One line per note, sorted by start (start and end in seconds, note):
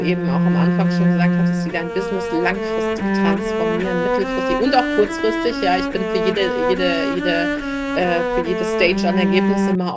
0.00 1.69 F3
1.70 2.55 A#3
2.55 2.97 A3
3.00 3.37 G3
3.37 3.80 A3
3.83 4.22 B3
4.22 4.64 C4
4.64 5.06 D4
5.07 5.49 E4
5.50 5.92 C#4
5.94 6.36 A3
6.36 6.77 B3
6.77 7.19 C#4
7.19 7.59 D4
7.59 8.01 C#4
8.03 8.45 B3
8.45 8.87 A3
8.91 9.75 G3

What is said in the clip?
eben auch am Anfang schon gesagt hattest, die dein Business langfristig transformieren, mittelfristig und auch kurzfristig. Ja, ich bin für jede, jede, jede, äh, für jede Stage an Ergebnisse immer